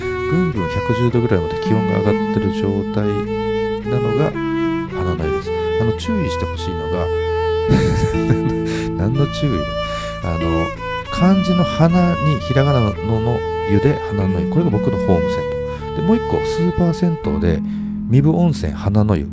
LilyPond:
\new Staff \with { instrumentName = "violin" } { \time 4/4 \tempo 4 = 110 fis'4 b'4 a'2~ | a'4. gis'8 a'4 gis'4 | e'4 fis'8 g'8 a'4 b'4 | a'1~ |
a'8. d''2 cis''4 b'16~ | b'16 cis''8 d''4 cis''4 d''4 a'16~ | a'2. b'4~ | b'4 a'2. | }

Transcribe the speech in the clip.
ぐんぐん110度ぐらいまで気温が上がってる状態 なのが花の絵です。あの注意してほしいのが何の注意だ？あの漢字の花にひらがなのの湯で花の湯。これが僕のホーム銭湯でもう一個スーパー銭湯で身分温泉花の湯。